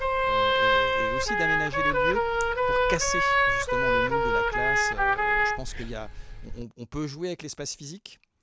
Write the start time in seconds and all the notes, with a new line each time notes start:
0.00 C5
1.26 G#4
1.72 C#5
1.93 B4
2.14 A#4
2.56 B4
3.00 C#5
3.67 B4
4.10 A#4
4.51 G#4
4.97 G4
5.16 G#4